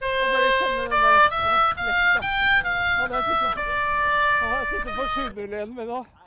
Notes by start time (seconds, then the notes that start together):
0.01 C5
0.90 D5
1.30 E5
1.76 F5
2.21 G5
2.64 F5
3.12 E5
3.56 D5
4.86 D#5